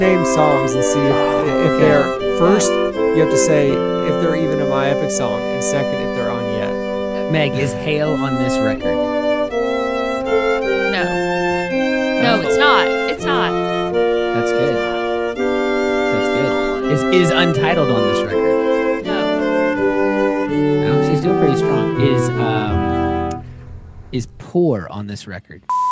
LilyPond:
<<
  \new Staff \with { instrumentName = "violin" } { \time 4/4 \tempo 4 = 82 c''4 d''4 e''4 d''4 | c''4 d''2.~ | d''2. e''4 | d''4 e''4 f''8 g''8 a''4 |
g''4 f''4 dis''4 d''4~ | d''4 f''2 e''4 | d''4 c''4 d''8 c''8 b'4 | a'4 g'4 fis'4 e'4 | }
  \new Staff \with { instrumentName = "clarinet" } { \time 4/4 g'2.~ g'8 f'8 | e'4 a'4 g'2~ | g'1~ | g'2 a'8 ais'8 c''4~ |
c''2 a'4 ais'4~ | ais'4 g'2.~ | g'8 f'8 e'4 d'2~ | d'8 c'8 b8 e'4 dis'8 b4 | }
  \new Staff \with { instrumentName = "horn" } { \time 4/4 e'4 d'4 c'4 b4 | c'2. b4~ | b2. c'4 | d'4 c'2 f'4 |
dis'4 c'4 f'2~ | f'4 d'2 c'4 | b4 c'4 a4 g4 | fis4 g8 a8 b8 a8 g4 | }
  \new Staff \with { instrumentName = "tuba" } { \time 4/4 c'4 b4 c'4 g4 | a8 g8 f4 g2~ | g2. c'4 | b4 ais4 a8 g8 f4 |
c'4 a4 f4 ais4~ | ais4 b2 c'4 | g4 a4 fis4 g4 | d4 e4 b,4 e,4 | }
>>